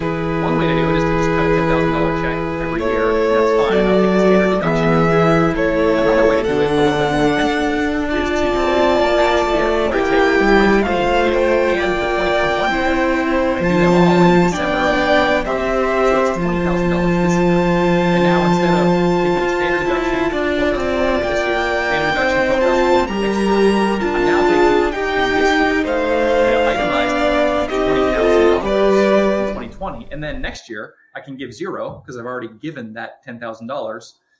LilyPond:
<<
  \new Staff \with { instrumentName = "violin" } { \time 4/4 \tempo 4 = 65 b'2. cis''4 | d''4 e''4 cis''4 fis''4~ | fis''8. a''2 g''4 f''16~ | f''16 g''2~ g''8 a''4 g''16~ |
g''8. e''4 a''2~ a''16~ | a''2. g''4~ | g''8 a''8 ais''4 a''4 g''4 | f''2 dis''4 d''4 | }
  \new Staff \with { instrumentName = "violin" } { \time 4/4 gis'2. a'4~ | a'4 gis'4 a'2~ | a'8. d''2 g'4 c''16~ | c''8. d''4 c''2 d''16~ |
d''8. c''2.~ c''16~ | c''2 d''2 | c''4 ais'4. gis'8 g'4 | c''4 d''4 g'8 a'8 b'4 | }
  \new Staff \with { instrumentName = "viola" } { \time 4/4 e'1 | fis'4 b8 e'4. d'4~ | d'8. f'2 e'4 f'16~ | f'4.~ f'16 e'4 f'4 d'16~ |
d'8. g'4 f'2~ f'16~ | f'1 | dis'8 f'8 g'4 f'4 dis'4~ | dis'4 d'4 dis'8 f'8 g'4 | }
  \new Staff \with { instrumentName = "cello" } { \time 4/4 e2. a4 | fis4 e4 a4 d4 | d'4~ d'16 c'8 ais8 a8 ais8 g8 a16~ | a8. ais4 c'4 f4 b16~ |
b8. c'4 f2~ f16~ | f4 f'8 e'8 d'8 c'8 ais4 | c'4 g4 d'4 dis'4 | a4 b4 c'4 g4 | }
>>